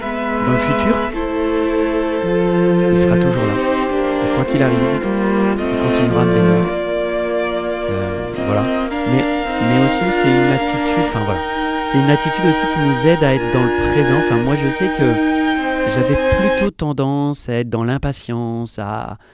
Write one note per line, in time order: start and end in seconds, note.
0.00 1.09 G#3
0.00 1.14 B3
0.00 1.11 B4
0.00 1.12 E5
1.09 2.21 A3
1.09 2.24 E4
1.09 3.36 A4
1.09 5.56 C5
2.22 3.33 F3
2.22 3.35 F4
3.34 3.90 C4
3.34 3.90 D#4
3.34 4.46 G4
3.90 4.45 A#3
3.90 4.45 D4
4.45 5.00 A3
4.45 5.01 C4
4.45 8.89 F4
5.02 5.57 G3
5.02 5.57 A#3
5.56 6.09 A3
5.56 6.10 C4
5.56 6.12 D#5
6.09 6.64 F3
6.09 6.66 A3
6.09 8.34 D5
6.66 8.32 A#3
6.66 9.44 A#3
8.34 8.90 C4
8.34 8.90 D#5
8.89 9.46 D4
8.89 15.56 A#4
8.89 11.11 F5
9.44 9.99 C4
9.44 10.00 D#4
10.00 10.56 D4
10.00 10.55 F4
10.56 11.12 A#3
10.56 11.13 D4
11.11 13.35 D#4
11.11 13.34 G5
13.34 14.45 D4
13.34 14.44 F4
13.34 14.45 G#5
14.44 16.67 D#4
14.44 15.56 D#4
14.44 16.11 G5
15.56 16.67 C4
15.56 16.68 C5
16.11 16.67 G#5